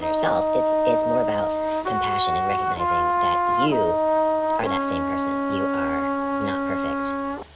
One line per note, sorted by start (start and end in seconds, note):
0.00 1.85 D#4
1.85 2.77 F#4
2.78 3.70 F4
3.70 4.62 D#4
4.64 7.41 C#4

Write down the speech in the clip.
on yourself. It's it's more about compassion and recognizing that you are that same person. You are not perfect,